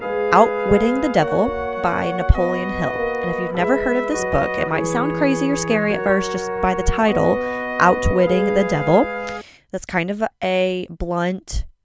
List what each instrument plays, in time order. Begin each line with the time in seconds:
0.00 tuba G#3, trombone G#4, horn B4, trumpet F5
1.15 tuba A#3, trombone F#4, horn C#5, trumpet F#5
2.34 tuba B3, horn B4, trumpet D#5
2.95 tuba A#3
3.56 tuba G#3, trombone E4, trumpet E5
4.11 tuba F#3, trombone F#4, trumpet D#5
4.71 tuba E3, trombone G#4, trumpet C#5
5.88 tuba F#3, trombone F#4, horn A#4
7.06 tuba B3, horn B4, trumpet D#5
8.22 tuba G#3, trombone G#4, trumpet F5